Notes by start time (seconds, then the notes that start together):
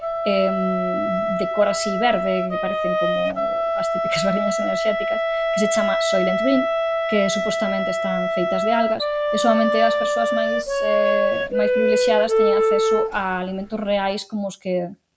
0.00 E5
2.48 D#5
3.34 E5
8.98 D5
10.66 C#5
11.50 B4
12.27 A4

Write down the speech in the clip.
eh, de cor así verde, que parecen como as típicas barriñas enerxéticas, que se chama Soylent Green, que supostamente están feitas de algas, e solamente as persoas máis eh, máis privilexiadas teñen acceso a alimentos reais como os que